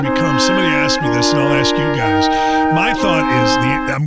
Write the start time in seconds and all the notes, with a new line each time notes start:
0.00 C4 D#4 C5 G#5
0.99 D4 F4 A#4
1.98 D#4 G5
2.96 C4 C5 G#5